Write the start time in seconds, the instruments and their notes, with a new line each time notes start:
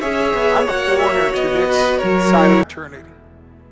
0.00 cello C#4, viola G#4, violin C#5 E5
0.33 cello B3
0.66 cello A#3, viola F#4, violin F#5
0.98 violin E5
1.33 cello B3, violin D#5
1.68 violin B4
1.98 cello F#3, violin A#4 C#5
2.34 viola E4